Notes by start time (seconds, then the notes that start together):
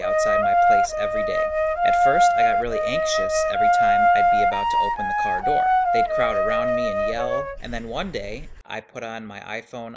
0.00 D#5
0.42 F5
0.89 D#5
1.75 F5
2.69 D#5
3.52 F5
4.51 A#5
4.96 G#5
5.41 F#5
5.85 F5
6.07 D#5
7.15 C#5